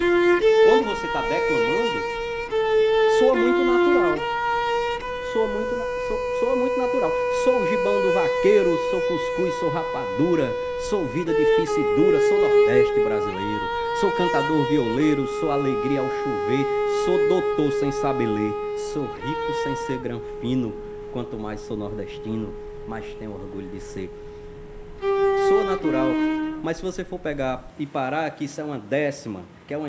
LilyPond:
\new Staff \with { instrumentName = "violin" } { \time 4/4 \tempo 4 = 72 f'8 a'8 ais'2 a'4 | f'4 ais'4 b'2~ | b'1~ | b'4. a'8 gis'2 |
ais'2 gis'2~ | gis'2. ais'4 | gis'1~ | gis'2 g'4 dis'4 | }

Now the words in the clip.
Quando você está declamando, soa muito natural. Soa muito, na- so- soa muito natural. Sou o gibão do vaqueiro, sou cuscuz, sou rapadura, sou vida difícil e dura, sou nordeste brasileiro, sou cantador violeiro, sou alegria ao chover, sou doutor sem saber ler, sou rico sem ser granfino, quanto mais sou nordestino, mais tenho orgulho de ser. Soa natural, mas se você for pegar e parar aqui, isso é uma décima, que é uma